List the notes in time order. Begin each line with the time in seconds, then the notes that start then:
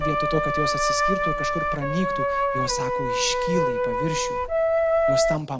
0.00 D5
1.80 C#5
2.67 B4
4.47 E5